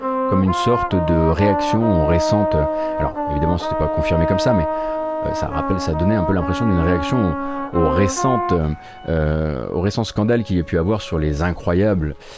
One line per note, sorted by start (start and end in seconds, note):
0.00 0.45 C4
0.46 0.91 F4
0.91 1.35 D#4
1.35 1.80 D4
1.80 3.13 D#4
3.13 3.58 D4
3.60 5.49 D#4
5.49 5.91 C#4
5.91 6.36 D#4
6.38 7.72 C#4
7.72 8.15 C4
8.15 8.60 F4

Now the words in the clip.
comme une sorte de réaction récente. Alors évidemment, ce n'était pas confirmé comme ça, mais euh, ça rappelle, ça donnait un peu l'impression d'une réaction aux, récentes, euh, récents scandales qu'il y a pu avoir sur les incroyables,